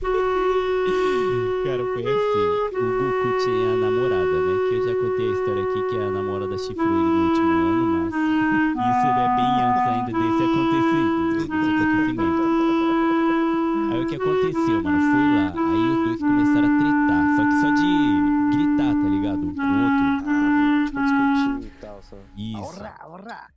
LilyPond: \new Staff \with { instrumentName = "clarinet" } { \time 4/4 \tempo 4 = 89 fis'2. gis'4 | fis'1~ | fis'2 e'2 | dis'4 b2 e'4~ |
e'4 dis'4 e'2~ | e'4 fis'8 e'8 d'4 e'4 | d'1~ | d'4 cis'4 d'4 cis'4 | }